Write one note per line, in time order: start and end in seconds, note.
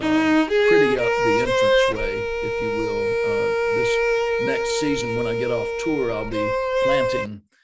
0.01 0.48 D#4
0.48 0.97 G#4
0.98 1.45 A#4
1.45 1.94 C5
1.95 6.30 A#4
6.32 7.26 C5